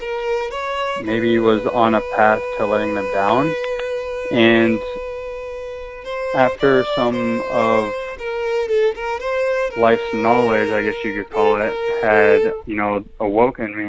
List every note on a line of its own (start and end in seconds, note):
0.00 0.50 A#4
0.50 1.03 C#5
1.06 6.04 B4
6.04 6.57 C5
6.59 7.11 D5
7.11 8.17 C5
8.19 8.68 A#4
8.68 8.94 A4
8.95 9.20 A#4
9.20 9.70 C5
9.70 11.28 A#4
11.32 11.58 A4
11.61 12.09 A#4
12.09 12.62 A4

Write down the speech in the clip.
maybe was on a path to letting them down. And after some of life's knowledge, I guess you could call it, had, you know, awoken